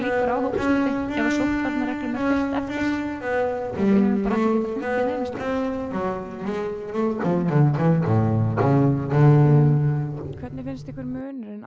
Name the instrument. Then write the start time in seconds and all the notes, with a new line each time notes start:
double bass
0.00 B3
0.56 C#4
1.08 D4
2.14 C#4
2.68 D4
3.20 B3
3.76 G3
4.29 A3
4.80 B3
5.39 C4
5.91 F#3
6.44 G#3
6.93 A3
7.23 F3
7.49 D3
7.77 E3
8.05 A2
8.59 C#3
9.11 D3